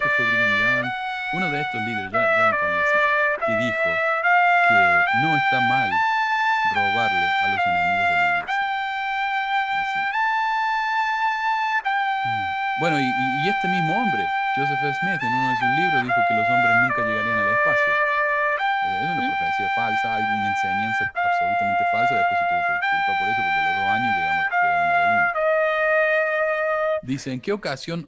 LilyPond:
\new Staff \with { instrumentName = "trumpet" } { \time 4/4 \tempo 4 = 71 d''4 fis''4. e''8 d''4 | e''4 f''4 g''4 a''4 | g''4 f''4 g''2 | a''2 g''2~ |
g''2 a''8 g''8 f''4 | d''2 g''2~ | g''4 f''2 g''4~ | g''4 f''4 dis''2 | }